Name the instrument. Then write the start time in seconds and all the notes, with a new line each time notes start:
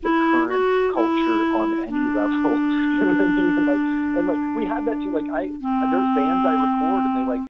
clarinet
0.02 E4
0.47 F#4
0.93 E4
1.87 D4
5.60 C4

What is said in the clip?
the current culture on any level? you know what I mean? And like, and like, we had that too. Like, I there's bands I record, and they like